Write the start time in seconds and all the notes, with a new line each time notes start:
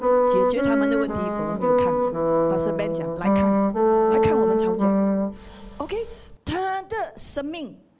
0.00 B3
0.55 C#4
1.07 G#3
1.59 B3
2.11 E3
3.23 G3
3.73 A3
4.77 G3